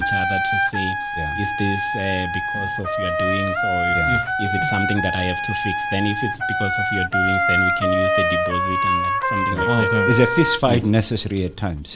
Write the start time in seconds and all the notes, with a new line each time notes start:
0.00 G5
0.73 G#5
2.84 D#5
3.55 F5
4.25 F#5
4.96 G#5
6.39 F#5
7.11 F5
7.81 D#5
8.50 C#5
9.21 C5
9.57 A#4